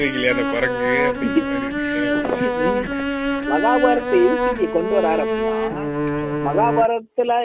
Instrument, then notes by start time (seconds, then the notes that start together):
cello
0.02 D4
0.28 C#4
0.58 B3
1.15 C#4
1.71 D4
2.25 B3
2.86 C#4
3.43 D4
3.98 B3
4.56 A3
5.70 D3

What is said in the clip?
வைக்கலையா அந்த குரங்கு அப்படிங்கிற மாதிரி இருக்கு. மகாபாரதத்தை எதுக்கு இங்க கொண்டு வராரு அப்படின்னா. மகாபாரதத்துல